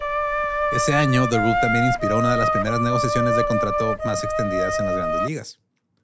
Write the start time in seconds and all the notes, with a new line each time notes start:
0.00 D5
1.32 F5
1.98 D#5
2.65 D5
3.98 D#5